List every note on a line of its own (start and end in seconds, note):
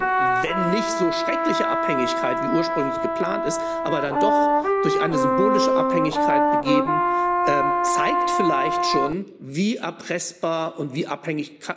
0.00 0.47 F#4
0.47 4.10 E4
4.14 4.63 D4
4.63 5.11 G4
5.11 6.11 C4
6.14 6.64 D4
6.64 6.86 C4
6.86 9.11 F4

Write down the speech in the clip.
wenn nicht so schreckliche Abhängigkeit, wie ursprünglich geplant ist, aber dann doch durch eine symbolische Abhängigkeit begeben, ähm, zeigt vielleicht schon, wie erpressbar und wie abhängig